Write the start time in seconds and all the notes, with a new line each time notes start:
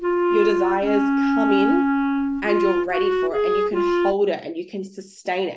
0.00 F4
0.80 C#4
2.44 F4
2.89 F#4
3.30 G#4
3.71 F4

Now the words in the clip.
your desires come in and you're ready for it and you can hold it and you can sustain it